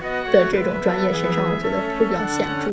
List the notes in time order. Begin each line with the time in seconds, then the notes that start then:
0.00 B3 F#4 D#5 F#5
0.25 A3 C#5
0.53 G#3 B3 B4 E5
0.84 F#3 A4
1.08 E3 G#4
1.61 A3 C#4 A4
2.17 D3 D4 F#5
2.46 C#4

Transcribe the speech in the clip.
的这种专业身上，我觉得会比较显著。